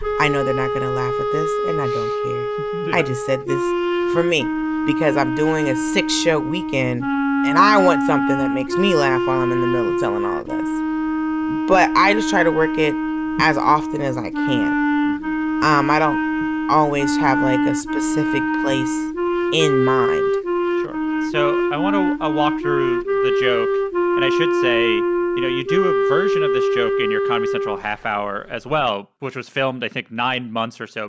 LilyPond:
\new Staff \with { instrumentName = "clarinet" } { \time 4/4 \tempo 4 = 69 gis'1 | f'4 dis'2. | cis'2 f'2 | dis'1~ |
dis'8 d'4 dis'2 d'8~ | d'8 dis'4. f'8 g'4 f'8 | dis'8 f'8 d'8 dis'8 f'8 g'4 f'8~ | f'4. g'2~ g'8 | }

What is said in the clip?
I know they're not going to laugh at this, and I don't care. yeah. I just said this for me because I'm doing a six show weekend and I want something that makes me laugh while I'm in the middle of telling all of this. But I just try to work it as often as I can. Mm-hmm. Um, I don't always have like a specific place in mind. Sure. So I want to uh, walk through the joke, and I should say you know, you do a version of this joke in your Comedy Central half hour as well, which was filmed, I think, nine months or so